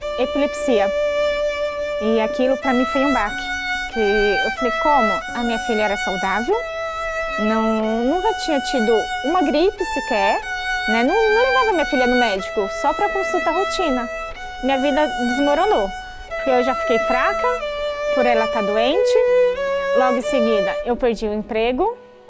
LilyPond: \new Staff \with { instrumentName = "violin" } { \time 4/4 \tempo 4 = 92 d''1 | e''4 fis''4 g''4 e''4 | fis''2 e''2 | fis''2. a''4 |
fis''4 g''4 fis''4 e''4~ | e''2 fis''2~ | fis''4 e''2 d''4~ | d''4 b'4 cis''4 d''4 | }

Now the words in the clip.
epilepsia. E aquilo para mim foi um baque, que eu falei como a minha filha era saudável, não nunca tinha tido uma gripe sequer, né? Não, não levava minha filha no médico só para consulta rotina. Minha vida desmoronou, porque eu já fiquei fraca por ela estar tá doente. Logo em seguida, eu perdi o emprego